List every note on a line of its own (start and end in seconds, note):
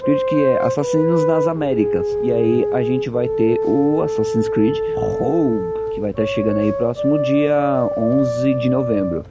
0.00 0.77 C5
0.78 1.55 B4
1.56 3.09 G#4
3.12 6.14 A4
6.14 6.91 C#5
6.95 9.26 D5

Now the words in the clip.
Creed que é Assassinos nas Américas. E aí a gente vai ter o Assassin's Creed Rogue, que vai estar chegando aí próximo dia 11 de novembro.